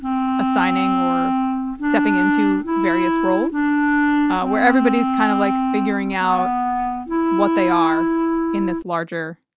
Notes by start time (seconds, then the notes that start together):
0.00 C4
1.78 D4
2.64 E4
3.50 D4
4.40 C4
6.18 B3
7.06 E4